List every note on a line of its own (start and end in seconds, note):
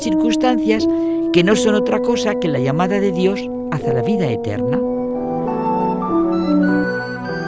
0.00 0.76 D#4
0.78 1.50 E4
1.50 3.78 B3
3.81 4.55 A#3
4.55 6.07 B3
6.09 6.45 E4
6.45 6.83 D4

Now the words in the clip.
circunstancias que no son otra cosa que la llamada de Dios hacia la vida eterna.